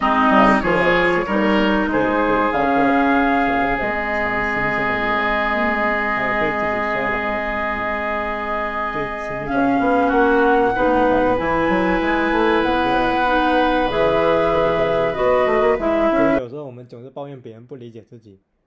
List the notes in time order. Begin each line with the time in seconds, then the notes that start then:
0.00 G#3 C4 D#4 D#5
0.29 G3
0.60 F3 F4 G#4 C#5
1.26 G3 D#4 A#4
1.86 G#3 G#4 C5
2.51 C#3 C#4 F5
3.79 G#3 C4 D#5
9.46 C#4 F5
9.79 B3
10.07 A#3 F#4 F#5
10.75 B3 D#4 B4
11.37 E3 E4 G#5
11.68 F#3
12.00 G#3
12.31 A3
12.62 B3 F#5
13.26 D#4
13.89 E3 G#4 E5
15.13 B3 F#4 D#5
15.46 A3
15.61 A#3
15.78 G#3 E4 E5
16.11 C#4